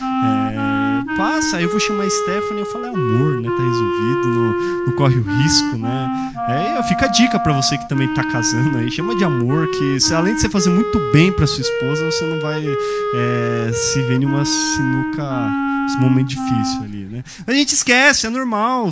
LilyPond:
\new Staff \with { instrumentName = "clarinet" } { \time 4/4 \tempo 4 = 114 c'4 cis'4 dis'4 gis'4~ | gis'4. fis'4 f'4.~ | f'2 d'4 c'4 | ais2. dis'4~ |
dis'4 f'4 fis'4 dis'4 | gis'2 ais'2 | gis'2 ais'4 dis'4~ | dis'4 cis'2 c'4 | }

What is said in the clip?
É, passa, aí eu vou chamar a Stephanie eu falo, é amor, né? tá resolvido, não, não corre o risco. Né? É, fica a dica para você que também está casando aí, chama de amor, que além de você fazer muito bem para sua esposa, você não vai é, se ver em uma sinuca esse momento difícil ali, né? A gente esquece, é normal.